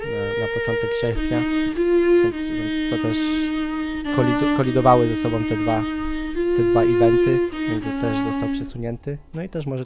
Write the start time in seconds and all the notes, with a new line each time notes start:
0.00 A#4
1.15 D#4
1.76 F4
2.32 D#4
4.04 D4
4.62 D#4
6.35 F4
7.52 D#4
7.82 C#4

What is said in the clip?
na, na początek sierpnia, więc, więc to też kolidu, kolidowały ze sobą te dwa, te dwa eventy, więc też został przesunięty. No i też może